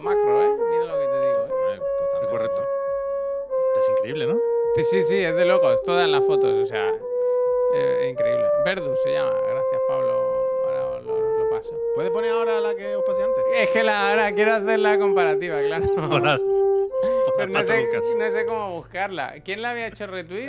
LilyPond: \new Staff \with { instrumentName = "horn" } { \time 4/4 \tempo 4 = 103 gis'4 ais'8 cis''4 c''8 cis''4~ | cis''2 c''4 ais'4~ | ais'4 c''4 g'4. a'8 | b'2 d''4 c''4~ |
c''2. a'4 | ais'2 c''2 | ais'8 gis'8 g'4. gis'8 g'8 f'8 | g'4 c''4 ais'2 | }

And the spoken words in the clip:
macro, ¿eh? Mira lo que te digo, ¿eh? Totalmente. Es correcto. Es increíble, ¿no? Sí, sí, sí, es de locos, todas en las fotos, o sea, eh, increíble. Verdus se llama, gracias Pablo, ahora os lo, lo paso. ¿Puedes poner ahora la que os pasé antes? Es que la, ahora quiero hacer la comparativa, claro. Por Pero no sé, no sé cómo buscarla. ¿Quién la había hecho retweet?